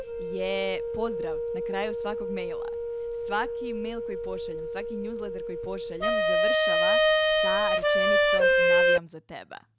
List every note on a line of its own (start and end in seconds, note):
0.00 6.00 A#4
6.00 7.80 D#5
7.82 8.39 D5
8.39 8.98 C5